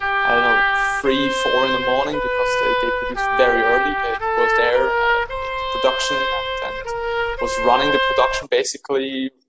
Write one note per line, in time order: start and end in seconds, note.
0.00 1.03 G4
1.04 2.09 C5
2.11 3.15 B4
3.15 4.20 G4
4.20 4.72 A4
4.73 5.26 A#4
5.29 6.84 C5
6.84 7.37 A#4
7.37 8.43 C5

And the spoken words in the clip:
I don't know, three, four in the morning because they, they produced very early. Uh, he was there uh, in the production and, and was running the production basically,